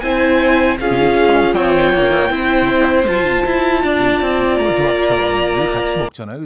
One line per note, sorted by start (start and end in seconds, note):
0.00 0.78 C4
0.00 0.78 E4
0.00 0.79 C5
0.00 0.76 G#5
0.80 1.55 C#4
0.80 2.29 F4
0.80 1.56 G#4
0.80 1.54 F5
1.54 1.93 C4
1.54 2.32 C#5
1.54 3.06 G5
1.93 2.29 A#3
2.29 3.05 C4
2.29 3.05 E4
2.29 3.84 C5
3.07 3.45 F4
3.07 6.09 F4
3.07 4.57 A5
3.45 3.83 E4
3.83 4.21 D4
3.83 6.09 D5
4.21 4.59 C4
4.57 6.09 A#3
4.57 6.09 A#5